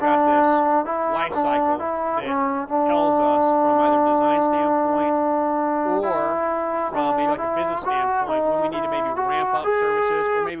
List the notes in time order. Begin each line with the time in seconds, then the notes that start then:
0.00 D4
0.85 E4
1.34 D4
1.78 E4
2.24 C#4
2.67 D4
6.02 E4
6.93 D4
7.37 E4
7.84 F#4
8.27 D#4
8.72 E4
9.16 F#4
9.63 G#4